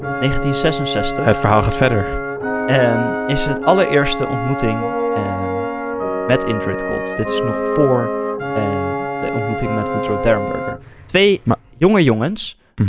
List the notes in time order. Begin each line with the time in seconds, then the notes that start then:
0.00 C#3 C#4 G#4 F5
2.41 C4 D#4 F#5
3.60 C#4 F5
4.78 A#3 A#4
5.99 F#3 D#5
7.20 G#3 C4 G#4
8.38 C#3 C#4 F5
9.60 C4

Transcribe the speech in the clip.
1966 Het verhaal gaat verder. ehm, is het allereerste ontmoeting ehm, met Indrid Cold. Dit is nog voor eh, de ontmoeting met Woodrow Derenberger. Twee jonge jongens, Mhm.